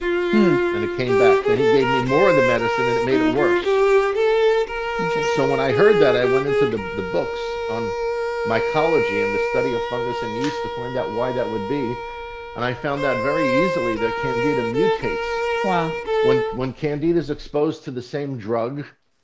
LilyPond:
\new Staff \with { instrumentName = "violin" } { \time 4/4 \tempo 4 = 116 f'2 g'8. gis'16 a'8 ais'8 | c''4 ais'4 dis'8 f'8 g'4 | a'4 ais'2 gis'4 | g'8 gis'8 ais'2.~ |
ais'1~ | ais'1~ | ais'4 c''2 ais'4~ | ais'8 a'8 ais'2 a'4 | }